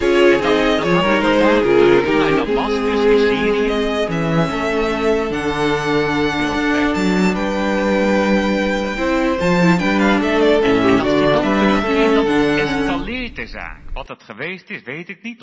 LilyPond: <<
  \new Staff \with { instrumentName = "violin" } { \time 4/4 \tempo 4 = 147 cis''4 dis''4 cis''4 c''4 | ais'2 gis'2~ | gis'4 dis''4 e''2~ | e''4 fis''2.~ |
fis''4 a''4 g''2~ | g''2. a''4 | g''8 f''8 e''8 d''8 e''4 d''4 | e''2 fis''2 | }
  \new Staff \with { instrumentName = "violin" } { \time 4/4 gis'2~ gis'8 ais'4 gis'8~ | gis'4 g'4 gis'2~ | gis'2. a'4~ | a'1~ |
a'2 b'2~ | b'2 c''2 | b'4 a'4. g'8 fis'4 | b'4 a'2. | }
  \new Staff \with { instrumentName = "viola" } { \time 4/4 f'4 dis'4 f'8 dis'4. | f'4 dis'8 cis'8 c'2~ | c'2 cis'2~ | cis'4 d'2.~ |
d'1~ | d'2 e'4 f'8 e'8 | d'2 cis'4 d'4~ | d'4 cis'4 d'4 cis'4 | }
  \new Staff \with { instrumentName = "cello" } { \time 4/4 cis'4 c'4 f8 g8 gis4 | cis4 dis4 gis2~ | gis2 e4 a4~ | a4 d2. |
d'4 fis4 g2~ | g2 c'4 f4 | g4 a4 a,4 d4 | g4 a4 d2 | }
>>